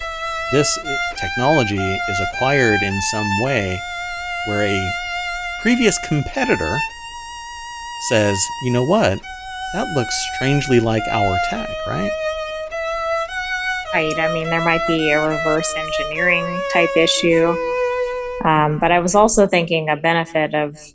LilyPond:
\new Staff \with { instrumentName = "violin" } { \time 4/4 \tempo 4 = 104 e''4. f''8 g''4 f''4 | g''4 a''4 f''2~ | f''2. a''4 | ais''1 |
fis''2. f''4 | dis''2 e''4 fis''4 | dis''4 e''4 fis''8 e''8 dis''4 | cis''2 b'2 | }